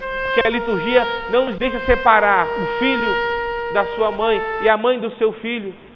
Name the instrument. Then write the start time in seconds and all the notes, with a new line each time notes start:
oboe
0.00 C5
0.51 A#4
1.60 C5
2.09 A#4
4.19 A4